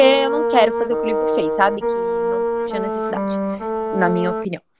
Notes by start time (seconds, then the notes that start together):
0.00 A#3
0.89 D#3
1.80 A#3
2.69 A3
3.13 G3
3.58 A3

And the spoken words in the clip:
eu não quero fazer o que o livro fez, sabe? Que não tinha necessidade, na minha opinião.